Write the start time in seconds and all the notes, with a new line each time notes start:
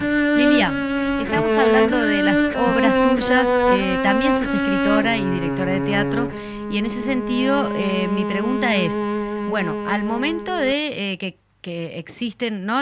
0.00 D4
0.62 C#4
1.27 A3
1.89 D4
2.53 C4
3.20 B3
3.79 C4
4.44 C#4
5.03 C#3
6.31 G#3